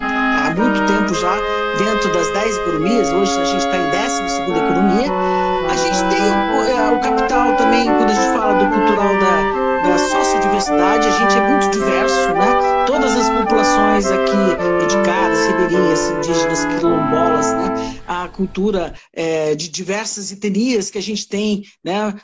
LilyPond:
<<
  \new Staff \with { instrumentName = "flute" } { \time 4/4 \tempo 4 = 107 dis''1~ | dis''4 f''2. | fis''4 a''4 g''2 | fis''4 g''4 fis''4 g''8 a''8 |
ais''4 a''4 g''4 fis''4 | g''4 e''8 f''8 g''4 a''4 | g''4 e''4 d''4 c''4 | b'2 a'2 | }
  \new Staff \with { instrumentName = "oboe" } { \time 4/4 gis'4 ais'4 c''2~ | c''4 cis''2.~ | cis''4 b'2.~ | b'8. c''16 b'4 a'4 b'8 c''8 |
d''4 c''2 d''4~ | d''4 c''4 d''8 e''8 f''8 e''8 | d''4 c''8 b'8 a'2~ | a'4 gis'4 e'2 | }
  \new Staff \with { instrumentName = "clarinet" } { \time 4/4 c'4 dis'4 gis'2~ | gis'1 | cis'4 fis'4. e'4. | d'8 c'8 d'8 e'8 fis'8 e'8 d'4 |
g'4. fis'8 g'4 a'4 | g'2. c'4 | d'4 g'4 f'4 e'4 | f'4 e'8 d'8 c'2 | }
  \new Staff \with { instrumentName = "bassoon" } { \time 4/4 gis4 g4 gis2~ | gis4 cis'2. | a8 gis8 fis4 e8 fis8 g8 a8 | b8 a8 b8 cis'8 d'8 c'8 b8 a8 |
g4 c'8 d'8 dis'4 d'4 | g4 c'4 b4 a4 | b4 c'4 f8 g8 a4 | d4 e4 a,2 | }
>>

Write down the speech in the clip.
há muito tempo já, dentro das 10 economias, hoje a gente está em 12 economia. A gente tem o, é, o capital também, quando a gente fala do cultural da, da sociodiversidade, a gente é muito diverso, né? Todas as populações aqui indicadas, ribeirinhas, indígenas, quilombolas, né? A cultura é, de diversas etnias que a gente tem, né?